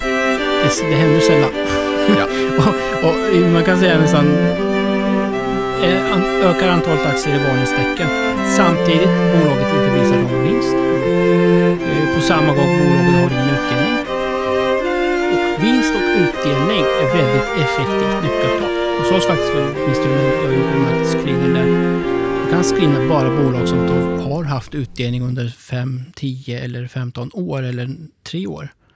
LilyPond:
<<
  \new Staff \with { instrumentName = "violin" } { \time 4/4 \tempo 4 = 79 e''8 d''8 c''4 d''4 e''4~ | e''4 d''2 e''4~ | e''4 f''8 g''4 f''8 e''8 d''8~ | d''4. c''2 g''8~ |
g''8 a''4 g''4 dis''4 f''8~ | f''8 g''4 dis''4 f''4 dis''8~ | dis''8 d''4. c''4 ais'4 | gis'4 g'2 f'4 | }
  \new Staff \with { instrumentName = "violin" } { \time 4/4 g'4 a'4 g'2 | a'2 g'2~ | g'2~ g'8 c''4.~ | c''8 b'4 g'4 a'4 c''8~ |
c''4. d''4 c''4. | ais'4. c''4. ais'4 | c''8 ais'4 gis'8 g'2 | f'2 e'4 c'4 | }
  \new Staff \with { instrumentName = "viola" } { \time 4/4 c'8 d'8 e'4 d'4 c'4~ | c'2 b4 c'4~ | c'4. d'4 c'4 a'8~ | a'8 g'8 f'8 e'4 f'4 e'8~ |
e'8 f'4 d'4 g'4 f'8~ | f'8 dis'8 f'8 g'4 gis'8 g'4 | f'2 dis'4 cis'8 c'8~ | c'4 cis'4 c'8 ais8 a4 | }
  \new Staff \with { instrumentName = "cello" } { \time 4/4 c'8 b8 a4 b4 c'4 | a4 f4 g4 c4 | c'4. b4 a8 g8 f8~ | f8 g4 c4 f4 c8~ |
c8 f4 b4 c'4 d'8~ | d'8 dis'8 d'8 c'8 ais8 gis8 ais8 g8 | a8 ais8 ais,4 dis4 e4 | f4 ais,4 c4 f,4 | }
>>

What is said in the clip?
Det, det händer sällan. Ja. och, och man kan säga nästan... eh, Ökar antalet aktier i varningstecken. Mm. Samtidigt bolaget inte visar någon vinst. Mm. Eh, På samma gång bolaget har ingen utdelning. Mm. Och vinst och utdelning är väldigt effektivt nyckeltal. Hos oss faktiskt finns med, jag har gjort en lagt screener där du kan screena bara bolag som har haft utdelning under 5, 10 eller 15 år eller 3 år.